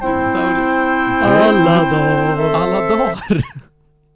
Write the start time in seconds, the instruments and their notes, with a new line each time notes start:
0.00 bassoon C4, clarinet E4, oboe C5, flute G5
2.35 clarinet A4, flute E5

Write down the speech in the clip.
Dinosaurier. Alla dagar. Alla dagar.